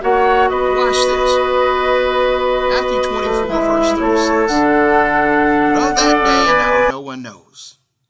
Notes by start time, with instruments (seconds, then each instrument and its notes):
0.00 bassoon A#3, clarinet F#4, oboe C#5, flute F#5
0.48 bassoon B3, oboe B4, flute D#5
3.23 bassoon A3
3.47 bassoon G#3, clarinet E4, flute E5
3.98 bassoon A3, oboe A4, flute C#5
4.47 bassoon D3, clarinet D4, flute F#5
5.94 bassoon D4, clarinet A4, oboe D5
6.20 bassoon C#4
6.44 bassoon B3, clarinet B4, flute G#5